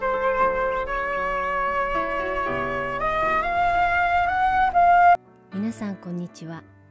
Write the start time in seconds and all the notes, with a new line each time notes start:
0.00 C5
0.86 C#5
2.99 D#5
3.42 F5
4.27 F#5
4.73 F5